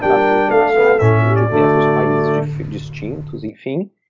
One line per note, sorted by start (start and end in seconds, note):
0.00 0.49 G3
0.00 0.74 D4
0.00 0.50 A#4
0.00 0.50 G5
0.49 0.98 A3
0.49 1.24 A4
0.49 0.99 F5
0.75 0.99 B3
0.99 1.49 A2
0.99 1.49 C#4
0.99 1.35 E5
1.27 1.47 G4
1.35 2.46 D5
1.47 2.49 D3
1.47 2.48 A3
1.47 2.45 F#4